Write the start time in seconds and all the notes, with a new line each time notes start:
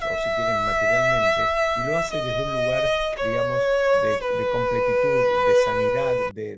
0.00 E5
2.10 D#5
3.17 C#5
4.20 B4